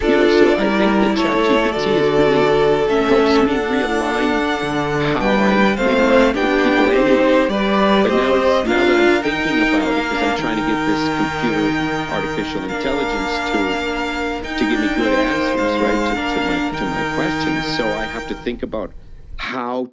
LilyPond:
<<
  \new Staff \with { instrumentName = "violin" } { \time 4/4 \tempo 4 = 104 d''2 cis''4 d''4~ | d''4 e''4 fis''2~ | fis''4 g''4 f''4 g''4 | c''4 d''4 dis''4 f''4 |
g''4 f''4 g''2~ | g''2 f''2~ | f''4 g''2 f''4~ | f''4 g''2. | }
  \new Staff \with { instrumentName = "violin" } { \time 4/4 a'4 ais'4 a'2~ | a'1~ | a'4 b'4 c''4 g'4~ | g'4 b'4 c''4 ais'4~ |
ais'1~ | ais'1~ | ais'2 c''2 | ais'1 | }
  \new Staff \with { instrumentName = "viola" } { \time 4/4 f'4 e'2 fis'4~ | fis'4 cis'4 d'2~ | d'2 c'4 d'4 | dis'4 g'2 f'4 |
dis'4. d'8 dis'2~ | dis'2 d'2~ | d'4 dis'2. | d'4 dis'2. | }
  \new Staff \with { instrumentName = "cello" } { \time 4/4 d'4 g4 a4 d4~ | d4 a4 d'2 | d4 g4 a4 b4 | c'4 g4 c'4 d'4 |
dis'4 ais4 dis2~ | dis2 ais2~ | ais4 dis'8 d'8 c'8 ais8 gis4 | ais4 dis2. | }
>>